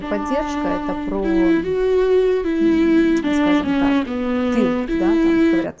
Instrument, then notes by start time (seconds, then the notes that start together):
viola
0.01 D4
1.23 E4
1.63 F#4
2.44 E4
3.23 D4
3.63 C#4
4.06 B3
4.88 E4